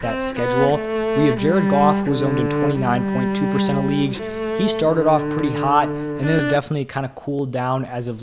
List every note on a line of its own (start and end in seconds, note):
0.02 0.35 C4
0.35 0.70 B3
0.70 1.37 A3
1.37 2.06 G3
2.07 2.75 D3
2.75 4.13 G3
4.18 4.85 A3
4.85 6.22 D3
6.22 6.56 D4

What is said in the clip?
that schedule. We have Jared Goff, who is owned in 29.2% of leagues. He started off pretty hot and then has definitely kind of cooled down as of